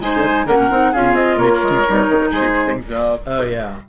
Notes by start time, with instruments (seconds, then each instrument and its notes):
0.00 bassoon G#3, clarinet D#4, oboe C5, flute G#5
0.45 bassoon A#3, clarinet C#4, oboe A#4, flute F#5
0.70 bassoon C4, clarinet D#4
0.91 bassoon C#4, clarinet F4, oboe G#4, flute F5
1.13 bassoon C4, flute D#5
1.36 bassoon A#3, oboe A#4, flute C#5
1.62 bassoon G#3
1.86 bassoon G3, clarinet D#4
2.08 bassoon D#3
2.31 bassoon G#3, oboe G#4, flute C5